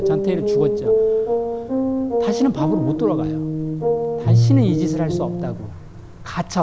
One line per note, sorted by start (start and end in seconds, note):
0.00 0.40 G3
0.40 0.82 G#3
0.83 1.26 A3
1.26 1.68 A#3
1.68 2.09 C4
2.09 2.52 A#3
2.56 2.95 D#4
2.95 3.80 D#3
3.81 4.23 A#3
4.24 4.65 A#2
4.65 5.08 D#3
5.08 5.51 F3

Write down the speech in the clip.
전태일은 죽었죠. 다시는 바보로 못 돌아가요. 다시는 이 짓을 할수 없다고. 가차